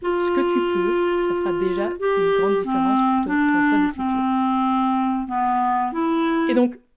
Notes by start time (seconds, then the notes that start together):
0.01 F4
1.99 G4
2.65 C4
3.26 D4
3.96 C4
5.27 B3
5.92 E4